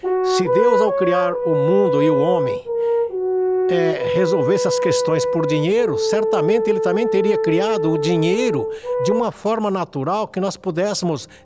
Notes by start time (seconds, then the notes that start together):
0.03 F#4
0.44 B4
0.86 C#5
1.31 B4
2.65 A#4
3.09 F#4
3.96 B4
5.75 A4
8.83 B4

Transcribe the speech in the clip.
Se Deus, ao criar o mundo e o homem, é, resolvesse as questões por dinheiro, certamente ele também teria criado o dinheiro de uma forma natural que nós pudéssemos